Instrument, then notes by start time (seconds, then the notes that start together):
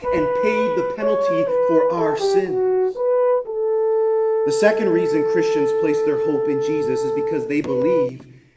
horn
0.02 B4
0.99 C#5
1.47 B4
1.97 A4
2.19 G4
2.44 F#4
2.95 B4
3.45 A4
7.65 B4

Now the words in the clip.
and paid the penalty for our sins. The second reason Christians place their hope in Jesus is because they believe